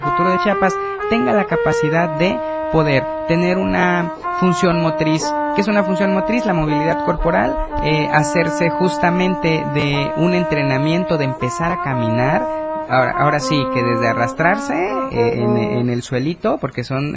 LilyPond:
\new Staff \with { instrumentName = "trombone" } { \time 4/4 \tempo 4 = 121 f'4 g'4 gis'4 ais'4 | dis'1~ | dis'8 f'4 dis'4 d'4 dis'8~ | dis'4. d'4 dis'4 d'8~ |
d'1 | dis'2. f'4 | dis'2 e'8 f'8 c'4~ | c'4 cis'4 c'8 ais8 gis4 | }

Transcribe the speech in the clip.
futuro de Chiapas, tenga la capacidad de poder tener una función motriz. ¿Qué es una función motriz? La movilidad corporal, eh, hacerse justamente de un entrenamiento de empezar a caminar, Ahora, ahora sí, que desde arrastrarse eh, en, en el suelito, porque son